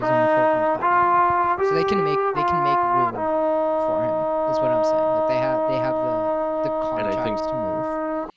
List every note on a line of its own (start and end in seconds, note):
0.01 0.80 D#4
0.81 1.58 F4
1.58 2.35 G4
2.35 3.14 F4
3.15 8.28 D#4